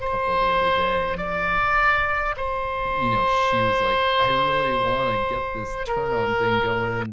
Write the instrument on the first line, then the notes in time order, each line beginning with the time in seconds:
oboe
0.00 C5
1.17 D5
2.36 C5
5.87 A#4